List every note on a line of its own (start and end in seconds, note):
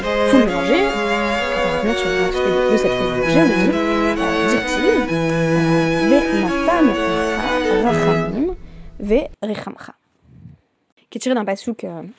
0.00 0.48 G#3
0.00 1.86 G#4
0.00 0.46 C5
0.00 0.48 D#5
0.48 0.93 C#4
0.48 2.32 C#5
0.48 1.86 F5
0.93 1.39 G#3
1.39 1.85 B3
1.86 2.33 A#3
1.86 3.25 F#4
1.86 2.32 F#5
2.33 2.79 B3
2.33 4.16 B4
2.33 3.21 D#5
2.82 3.24 B2
3.21 3.46 E3
3.21 4.62 E4
3.21 3.67 G#5
3.46 3.69 F#3
3.71 4.17 G#3
3.71 4.16 E5
4.16 4.61 A3
4.16 4.62 C#5
4.16 5.07 F#5
4.61 5.07 B3
4.61 5.07 D#4
4.61 6.47 B4
5.07 5.99 E3
5.07 7.38 E4
5.07 6.92 G#5
5.99 6.22 E4
6.25 6.47 D#4
6.47 6.70 C#4
6.47 7.40 C#5
6.73 6.95 B3
6.93 7.40 A3
6.93 7.85 F#5
7.38 7.86 B3
7.38 7.84 D#4
7.38 7.63 B4
7.63 7.86 A4
7.84 8.34 E3
7.84 8.30 B3
7.84 8.34 G#4
7.84 8.31 E5